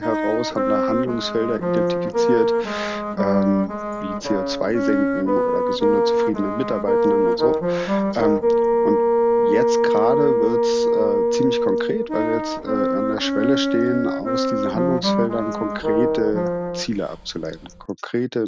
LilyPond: \new Staff \with { instrumentName = "bassoon" } { \time 4/4 \tempo 4 = 114 dis'4 c'4 gis4 f4 | ais4 gis4 g4 gis4 | cis4 cis'4 b4 ais4 | gis4 ais4 dis8 f8 g8 dis8 |
ais1~ | ais2. dis'4 | c'4 cis'2 c'4 | f8 g8 gis4 dis4 f4 | }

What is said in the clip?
heraus, haben da Handlungsfelder identifiziert, ähm, wie CO2 senken oder gesunde, zufriedene Mitarbeitenden und so. Ähm, und Jetzt gerade wird's äh, ziemlich konkret, weil wir jetzt äh, an der Schwelle stehen, aus diesen Handlungsfeldern konkrete Ziele abzuleiten, konkrete,